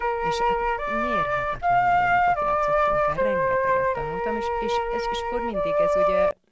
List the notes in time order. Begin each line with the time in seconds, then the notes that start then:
0.00 A#4
0.78 D5
1.61 F5
2.35 D5
3.16 C5
3.94 A#4
5.52 D5